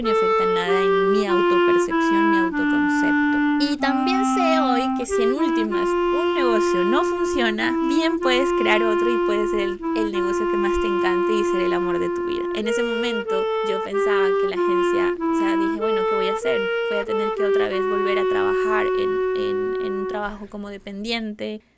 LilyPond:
\new Staff \with { instrumentName = "clarinet" } { \time 4/4 \tempo 4 = 95 a'4 g'4 f'4 e'4 | d'2 c'2 | g'8 e'8 f'2. | e'4 f'2~ f'8 e'8 |
f'1 | ais'4 a'4 g'4 f'4 | e'4 a'4 ais'4 a'8 g'8 | fis'1 | }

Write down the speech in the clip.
ni afecta en nada en mi autopercepción, mi autoconcepto. Y también sé hoy que si en últimas un negocio no funciona, bien puedes crear otro y puede ser el, el negocio que más te encante y ser el amor de tu vida. En ese momento yo pensaba que la agencia, o sea, dije, bueno, ¿qué voy a hacer? Voy a tener que otra vez volver a trabajar en, en, en un trabajo como dependiente